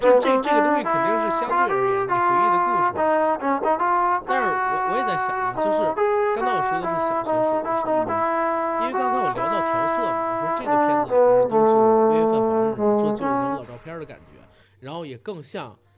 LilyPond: \new Staff \with { instrumentName = "trombone" } { \time 4/4 \tempo 4 = 141 b8 c'8 d'4 e'4. f'8 | g'4 f'2 dis'4 | cis'8 dis'8 f'4 fis'2~ | fis'4 dis'4 gis'4 fis'4 |
e'4 dis'4 e'8 dis'8 e'4~ | e'4 fis'4 e'2~ | e'4 d'4 b4 a4~ | a2 gis4 cis'4 | }